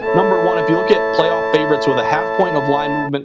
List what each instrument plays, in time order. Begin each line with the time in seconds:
0.00 tuba A3, trombone E4, horn C#5, trumpet A5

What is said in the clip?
Number one, if you look at playoff favorites with a half point of line movement